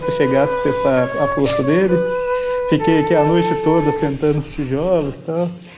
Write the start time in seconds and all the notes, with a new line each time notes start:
0.00 B4
0.95 C#5
1.44 D5
1.61 C#5
1.87 B4
2.79 A4